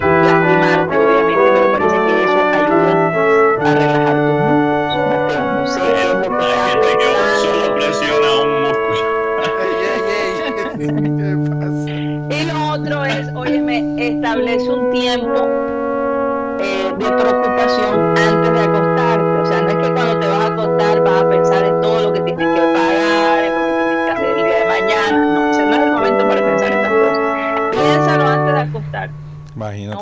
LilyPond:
<<
  \new Staff \with { instrumentName = "trumpet" } { \time 4/4 \tempo 4 = 67 b'4 cis''4 d''4 e''4 | fis''2. d''4~ | d''4 cis''2. | fis''1~ |
fis''2. dis''4 | e''1~ | e''4 gis''2 e''4 | fis''4 e''2 d''4 | }
  \new Staff \with { instrumentName = "horn" } { \time 4/4 g'8 fis'8 e'4 fis'4 g'8 a'8~ | a'4. b'8 cis''4 b'4~ | b'4 a'2.~ | a'1 |
b'4 cis''2 b'4~ | b'2. gis'4~ | gis'4 b'2 a'4~ | a'4 b'4 a'2 | }
  \new Staff \with { instrumentName = "trombone" } { \time 4/4 e'8 d'8 cis'8 b8 a8 d'4 cis'8 | d'2 cis'4 fis'4 | e'1 | d'1~ |
d'4 cis'2 fis'4 | gis'2. b4~ | b4 e'2. | d'4. cis'16 b16 cis'4 fis'4 | }
  \new Staff \with { instrumentName = "tuba" } { \time 4/4 e4 a8 g8 fis4 e8 a8 | d4 d'8 cis'8 b8 ais8 b8 a8 | gis4 a2. | d2. d'4 |
b4 ais2 b4 | e1~ | e4 e'2 cis'4 | d'4 g4 a4 d4 | }
>>